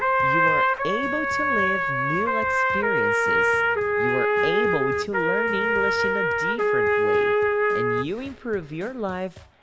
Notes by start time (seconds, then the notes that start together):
0.00 C5
0.78 C#5
2.26 C5
2.82 A#4
3.76 G#4
5.13 A#4
6.58 G#4